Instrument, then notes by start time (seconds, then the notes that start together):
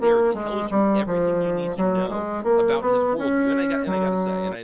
bassoon
0.00 A#3
0.34 G#3
0.70 G3
1.06 F3
1.77 F#3
2.09 G#3
2.43 A#3
2.81 B3
3.17 C#4
3.86 F#3